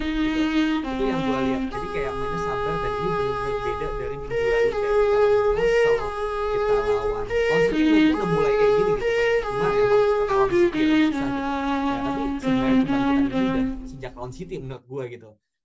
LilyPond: \new Staff \with { instrumentName = "viola" } { \time 4/4 \tempo 4 = 140 dis'2 c'2 | gis'1~ | gis'2 ais'4 gis'4~ | gis'4 ais'4 gis'2~ |
gis'4 ais'4 dis'4 gis'4~ | gis'4 ais'4 gis'2 | g'8 f'8 dis'4 cis'2~ | cis'4 c'4 cis'4 c'4 | }